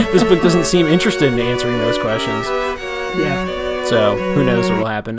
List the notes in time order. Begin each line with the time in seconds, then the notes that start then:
0.00 A3 A4 C#5 E5
0.37 G4
0.69 A#3 F#4 F#5
1.38 B3 B4 D5
1.73 D4
2.07 C#4 G4 A#4 E5
2.44 B3 B4
2.75 A#3 F#4 C#5 F#5
3.13 F#3
3.45 B3 D5
3.81 B4
4.16 F#3 C#5
4.50 A#4
4.72 E4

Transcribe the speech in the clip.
this book doesn't seem interested in answering those questions. Yeah. So who knows what'll happen.